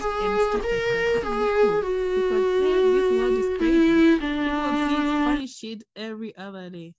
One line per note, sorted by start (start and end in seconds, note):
0.00 0.60 G#4
0.63 1.23 A#4
1.23 1.82 G#4
1.82 3.59 F#4
3.59 4.19 E4
4.20 5.40 D4